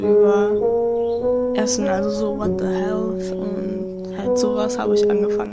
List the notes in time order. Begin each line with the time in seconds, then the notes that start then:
0.01 G#3
0.61 A#3
1.21 B3
1.80 C#4
2.43 F#3
4.23 B3
4.83 G#3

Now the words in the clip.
über Essen, also so What the Health und halt sowas habe ich angefangen,